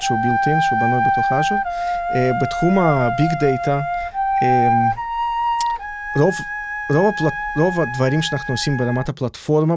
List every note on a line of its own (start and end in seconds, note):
0.00 1.64 G5
1.64 4.10 F5
4.11 4.94 G5
4.96 5.78 A#5
5.78 9.07 G#5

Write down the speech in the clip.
שהוא built-in, שהוא בנוי בתוך Azure. Uh, בתחום ה big data, רוב רוב, הפלט, רוב הדברים שאנחנו עושים ברמת הפלטפורמה